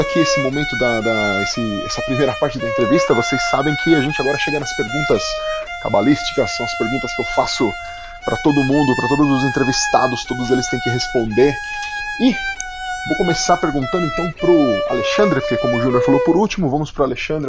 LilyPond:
\new Staff \with { instrumentName = "violin" } { \time 4/4 \tempo 4 = 117 cis''4 fis''4 f''4 dis''4~ | dis''4 cis''4 f''4 fis''4 | gis''4 fis''8 f''8 dis''4 f''4~ | f''1 |
fis''8 gis''8 a''4 gis''2 | fis''2 gis''2 | g''8 fis''2~ fis''8 e''4 | d''4 cis''4 d''4 b'4 | }